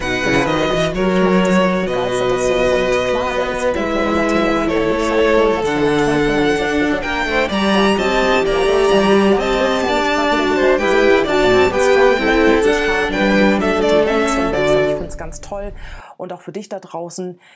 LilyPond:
<<
  \new Staff \with { instrumentName = "violin" } { \time 4/4 \tempo 4 = 128 fis''4 dis''4 cis''2 | dis''1 | e''2 cis''2 | fis''2. g''4 |
ais''4 a''4 ais''2 | a''2. g''4 | a''4 g''2 fis''4 | g''4 e''8 d''8 e''4 d''4 | }
  \new Staff \with { instrumentName = "violin" } { \time 4/4 b'2 ais'2 | b'1~ | b'2 a'2~ | a'2. ais'8 c''8 |
d''4 dis''4 d''2 | dis''4 d''4. c''8 b'4 | d''4 b'4 a'2 | b'4 a'2. | }
  \new Staff \with { instrumentName = "viola" } { \time 4/4 dis'8 e'8 fis'2.~ | fis'1 | e'1 | d'1 |
g'1~ | g'2 fis'4 g'4 | fis'4 g'4 e'4 d'4~ | d'2 cis'4 fis'4 | }
  \new Staff \with { instrumentName = "cello" } { \time 4/4 b,8 cis8 dis8 e8 fis2 | b,2. b4 | gis2 a2 | d2 d'4 ais8 a8 |
g4 c'4 ais8 a8 g4 | c'4 d'2 e'4 | d'8 c'8 b4 c'4 d'4 | g4 a2 d4 | }
>>